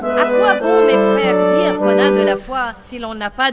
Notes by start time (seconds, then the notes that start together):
0.00 G#3 B3 B4 E5
0.32 D5
0.59 A3 E4 A4 C5
0.90 G3
1.19 F#3 D4 D5
1.79 G3 G4 B4